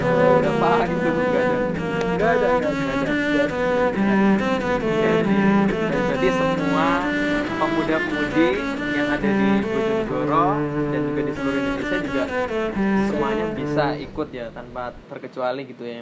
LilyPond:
\new Staff \with { instrumentName = "cello" } { \time 4/4 \tempo 4 = 137 b4 ais4 b2 | ais4 b4 cis'4 d'4 | b4 g4 c'8 b8 a4 | g4 a8 b8 c'4 cis'4 |
d'4 e'4 f'8 d'8 b8 cis'8 | d'4 g4 a4 d4~ | d2 cis'4 d'8 cis'8 | b8 a8 g4 a4 d4 | }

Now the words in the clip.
berapa gitu. Nggak ada. Nggak ada nggak ada. Nggak ada. Nggak ada. Jadi oke jadi itu berarti semua pemuda-pemudi yang ada di Bojonegoro dan juga di seluruh Indonesia juga Bisa semuanya bisa ikut ya tanpa terkecuali gitu ya.